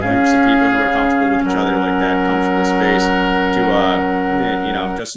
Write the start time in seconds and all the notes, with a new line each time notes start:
0.00 C#4 G#4 F5
0.71 C#3
1.44 F#3 A#4 F#5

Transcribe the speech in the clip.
Yeah. groups of people who are comfortable with each other, like that comfortable space to uh, you know just